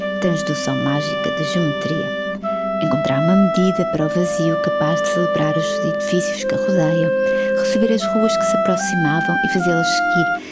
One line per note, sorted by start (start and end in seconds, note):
0.00 2.37 D5
2.42 3.98 E5
3.98 6.38 D5
6.39 7.99 C5
7.99 8.79 E5
8.79 9.58 G5
9.58 10.38 F5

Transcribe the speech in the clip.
transdução mágica da geometria. Encontrar uma medida para o vazio capaz de celebrar os edifícios que a rodeiam, receber as ruas que se aproximavam e fazê-las seguir,